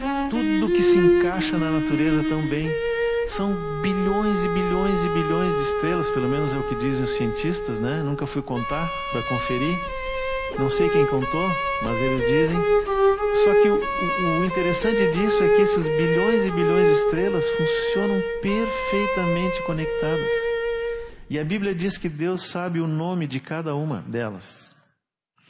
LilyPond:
\new Staff \with { instrumentName = "viola" } { \time 4/4 \tempo 4 = 91 cis'8 dis'8 f'4 dis'2 | ais'4 gis'2.~ | gis'1~ | gis'4 cis''2 c''4 |
gis'4 cis''4 c''8 ais'8 gis'8 g'8 | gis'4 cis''4 c''8 ais'8 gis'4 | ais'4 gis'4 ais'2 | c''2 ais'2 | }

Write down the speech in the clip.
tudo que se encaixa na natureza também. São bilhões e bilhões e bilhões de estrelas, pelo menos é o que dizem os cientistas, né? Nunca fui contar para conferir. Não sei quem contou, mas eles dizem. Só que o, o interessante disso é que esses bilhões e bilhões de estrelas funcionam perfeitamente conectadas. E a Bíblia diz que Deus sabe o nome de cada uma delas.